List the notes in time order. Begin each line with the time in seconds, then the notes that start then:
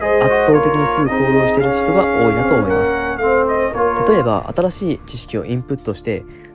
0.00 G#3 G#4 C5 D#5
0.29 F#4
0.53 A#3 F4 A#4 C#5
1.05 C4 D#4 G#4 D#5
1.59 C#4 F5
2.42 C4
2.64 A#3 A#4 F#5
3.17 A3 C4 C5 F5
3.48 D#5
3.71 A#3 F4 A#4 C#5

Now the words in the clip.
圧倒的にすぐ行動している人が多いなと思います。例えば新しい知識をインプットして